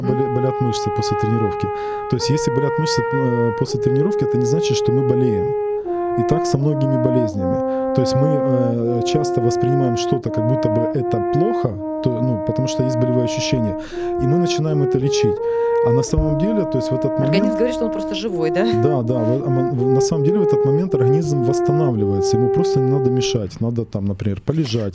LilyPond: \new Staff \with { instrumentName = "horn" } { \time 4/4 \tempo 4 = 82 gis'2. ais'4~ | ais'4 gis'2. | f'4 dis'4 c'2 | f'2 dis'4 f'4 |
dis'2. f'4 | fis'8 gis'8 ais'4 dis'2~ | dis'4 f'4 dis'8 f'8 g'8 gis'8~ | gis'8 g'8 f'4 g'2 | }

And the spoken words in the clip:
угу. болят мышцы после тренировки. То есть если болят мышцы э, после тренировки, это не значит, что мы болеем. И так со многими болезнями. То есть мы э, часто воспринимаем что-то, как будто бы это плохо, то, ну, потому что есть болевые ощущения. И мы начинаем это лечить. А на самом деле, то есть в этот момент... Организм говорит, что он просто живой, да? Да, да. На самом деле в этот момент организм восстанавливается. Ему просто не надо мешать. Надо там, например, полежать.